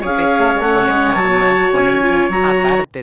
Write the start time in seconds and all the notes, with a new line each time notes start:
0.00 C#4 G#4 C#5 F5
0.59 A3 C#4 F#5
0.87 G#3
1.14 F#3 F#4 A5
1.71 C#4 G#5
2.02 F4
2.29 F#3 F#4 A#5